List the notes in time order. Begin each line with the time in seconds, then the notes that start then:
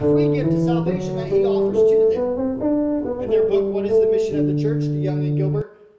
0.00 D3
0.41 E3
0.85 F#3
1.30 G3
1.74 A3
2.15 B3
2.36 C4
2.60 D4
3.05 B3
3.27 A3
3.47 G3
3.88 A3
4.30 D3